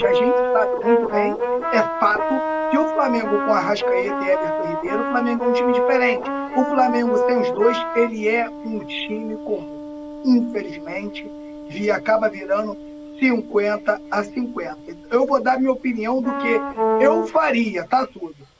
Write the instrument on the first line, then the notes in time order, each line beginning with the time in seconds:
trombone
0.00 B3
0.81 A#3
1.09 G#3
1.39 B3
1.61 E4
2.17 D#4
3.22 C#4
3.80 B3
4.05 C#4
4.30 D#4
4.87 C#4
5.39 B3
6.23 C#4
6.50 D4
7.03 B3
7.60 E4
8.10 D4
16.24 C#4
16.74 A3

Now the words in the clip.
A gente sabe muito bem, é fato, que o Flamengo com Arrascaeta e Everton Ribeiro, o Flamengo é um time diferente. O Flamengo sem os dois, ele é um time comum. Infelizmente, via, acaba virando 50 a 50. Eu vou dar minha opinião do que eu faria, tá tudo.